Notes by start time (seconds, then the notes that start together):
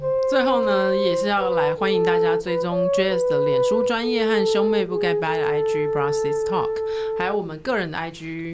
0.00 C5
1.37 B4
1.77 A4
2.45 B4
2.69 C#5
3.08 B4
4.00 A4
4.88 G#4
5.25 A4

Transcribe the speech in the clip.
最后呢，也是要来欢迎大家追踪 Jazz 的脸书专业和兄妹不该掰的 IG Brothers Talk，还有我们个人的 IG。